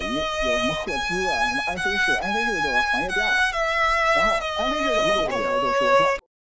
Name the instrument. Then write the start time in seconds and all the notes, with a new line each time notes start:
violin
0.00 D#5
0.87 G#5
1.76 F#5
2.22 G#5
3.08 F#5
3.52 E5
4.40 D#5
5.30 C#5